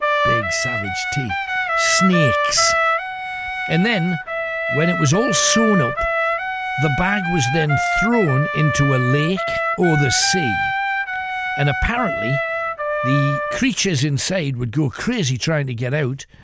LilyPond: \new Staff \with { instrumentName = "trumpet" } { \time 4/4 \tempo 4 = 141 d''4 e''4 fis''4 g''8 fis''8 | e''4 d''4 e''4 fis''4~ | fis''2 e''2 | d''2 e''4 fis''4~ |
fis''4 g''4 f''4 e''8 d''8~ | d''2 e''4 fis''4 | g''2 fis''2 | e''2 d''2 | }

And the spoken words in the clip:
big savage teeth, snakes. And then, when it was all sewn up, the bag was then thrown into a lake or the sea and apparently the creatures inside would go crazy trying to get out